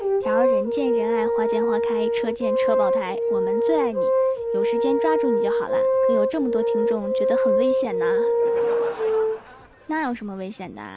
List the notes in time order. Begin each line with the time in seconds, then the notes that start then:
0.00 G4
0.22 C5
0.64 A#4
2.39 C5
3.05 A#4
3.92 C5
4.36 A#4
5.66 C5
6.35 A#4
7.01 C5
7.88 A#4
8.96 A4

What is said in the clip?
条人见人爱花见花开车见车爆胎，我们最爱你，有时间抓住你就好了。可有这么多听众觉得很危险呐？那有什么危险的？